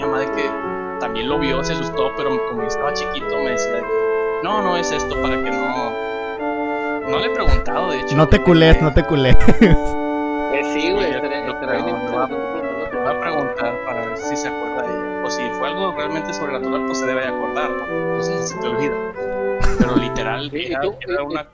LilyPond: <<
  \new Staff \with { instrumentName = "trumpet" } { \time 4/4 \tempo 4 = 94 a'2 b'4 cis''4 | d''4 e''4 c''4 d''4 | e''8 f''8 g''4 f''4 e''4 | d''4 e''8 f''8 g''4 fis''4~ |
fis''2~ fis''16 g''4 fis''8 e''16~ | e''16 d''4 e''4 fis''4 d''8.~ | d''4 b'4 e''4 d''4~ | d''4 c''4 b'4 a'4 | }
  \new Staff \with { instrumentName = "horn" } { \time 4/4 e'4 fis'8 a'4 gis'8 a'4~ | a'4 b'4 a'4 g'4~ | g'4 a'2. | g'2 a'2~ |
a'2~ a'16 b'4 cis''8.~ | cis''16 b'4. a'2~ a'16~ | a'4 g'2 fis'4 | g'4 a'4 g'2 | }
  \new Staff \with { instrumentName = "trombone" } { \time 4/4 cis'2 e'2 | fis'4 e'2 d'4 | c'8 d'8 e'4 d'4 c'4 | d'4 c'8 d'8 e'4 d'4~ |
d'2.~ d'16 cis'8.~ | cis'16 fis'4 e'4 d'4.~ d'16~ | d'2 c'4 d'8 c'8 | b4 a4 b4 e'4 | }
  \new Staff \with { instrumentName = "tuba" } { \time 4/4 a8 gis8 fis4 e4 a4 | gis8 fis8 gis4 a4 b4 | c'4 cis'4 d'4 a4 | b4 c'4 cis'4 d'4~ |
d'4~ d'16 cis'4 b4 ais8.~ | ais16 b4 cis'4 d'4 fis8.~ | fis4 g4 c'4 b4 | e4 fis4 g4 c4 | }
>>